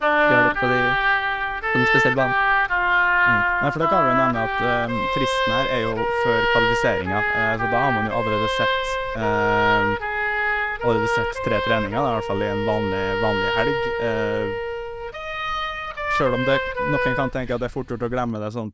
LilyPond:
\new Staff \with { instrumentName = "oboe" } { \time 4/4 \tempo 4 = 111 d'4 g'2 a'4 | g'4 f'2 e'4 | g'4 c''2 ais'4~ | ais'4 gis'4 g'4 c''4~ |
c''4 ais'4. gis'4. | ais'4 c''4 ais'2~ | ais'1 | dis''4. d''8 c''4 b'4 | }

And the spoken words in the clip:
gjør det på de, på den spesielle banen. Mm. Nei, for det kan vi jo nevne at uh, fristen her er jo før kvalifiseringa, uh, så da har man jo allerede sett uh, Allerede sett tre treninger, i hvert fall i en vanlig, vanlig helg. Uh, Sjøl om det, noen kan tenke at det er fort gjort å glemme det sånn